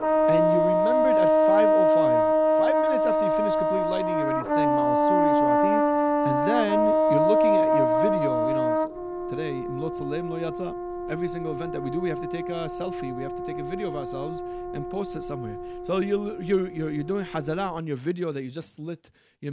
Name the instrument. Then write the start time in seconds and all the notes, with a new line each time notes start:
trombone
0.00 D#4
4.45 D4
6.67 D#4
8.88 F4